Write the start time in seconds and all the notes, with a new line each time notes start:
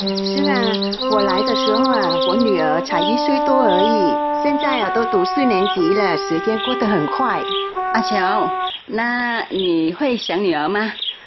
0.00 G3
0.96 C4
2.88 D4
4.80 F#4
5.78 G4
7.75 F#4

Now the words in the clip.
是啊，我来的时候啊，我女儿才一岁多而已，现在啊都读四年级了，时间过得很快。阿乔，那你会想女儿吗？